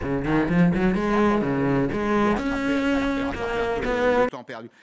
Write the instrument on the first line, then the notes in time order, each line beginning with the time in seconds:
cello
0.02 C#3
0.24 D#3
0.49 F3
0.74 F#3
0.94 G#3
1.41 C#3
1.92 G#3
2.37 C#4
3.34 A#3
3.84 B3